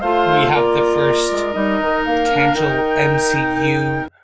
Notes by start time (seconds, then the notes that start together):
0.00 A3 F4 C5 F5
0.52 A#3 A#4 D5
1.31 G#3
1.52 G3 D#4 D#5
1.80 D#3
2.05 A#3 F5
2.30 D4
2.53 D#3 D#4 G5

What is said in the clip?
we have the first potential MCU